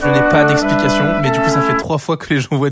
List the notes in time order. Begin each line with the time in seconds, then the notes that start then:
0.00 B3 D4 F#4 D5
0.29 A3
0.60 G3 B4 E5
1.23 A3 C#4 A4
1.52 E4